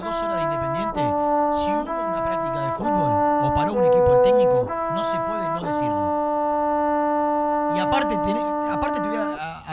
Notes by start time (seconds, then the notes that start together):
0.00 E4
0.93 D4
1.85 E4
2.82 D4
3.72 B3
4.68 E4
5.63 D4